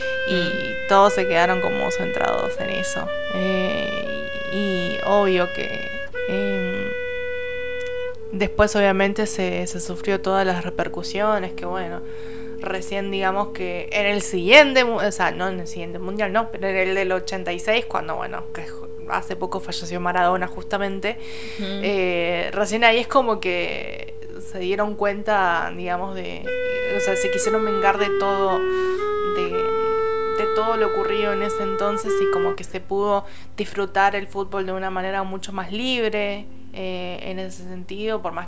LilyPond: \new Staff \with { instrumentName = "clarinet" } { \time 4/4 \tempo 4 = 59 c''4 b'4. cis''8 d''4 | cis''2 b'2 | a'1~ | a'1~ |
a'1~ | a'1~ | a'2 b'4 a'8 g'8 | fis'8 gis'8 a'2~ a'8 g'8 | }